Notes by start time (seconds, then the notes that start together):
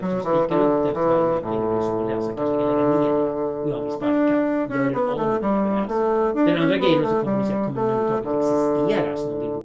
0.01 F#3
0.23 E3
0.48 D3
0.93 E3
1.41 A2
2.35 D3
4.00 D4
4.69 C#4
4.92 B3
5.16 A3
5.41 G3
5.87 A3
6.34 D4
6.57 C#4
6.78 B3
7.02 A3
7.24 G3
7.75 A3
8.23 D3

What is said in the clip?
eftersom vi spikar upp det efter varje möte och ingen bryr sig om att läsa kanske vi kan lägga ner det. Och jag blir sparkad. Gör er av med mig, jag behövs inte. Den andra grejen är att kommunicera att kommunen överhuvudtaget existerar så någon vill bo